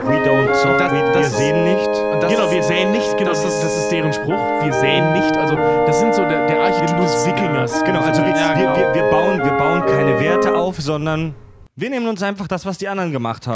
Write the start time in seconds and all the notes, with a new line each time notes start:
0.00 C4 D#4 G#4 D#5
0.46 C#4 F5
0.87 A#3 A#4 G5
1.30 G#3 D#4 C5 G#5
4.27 D4 A#4 F5
4.68 G3 D#4 G5
4.91 F3
5.14 D#3
5.55 A#3 D4 F5
7.69 D#4 G5
8.10 D4
8.53 C4 C5
8.76 A#3
8.96 G#3 G#5
9.38 C#4 G#4 F5
9.80 G3 A#4 D#5
10.23 G#3 C4 G#4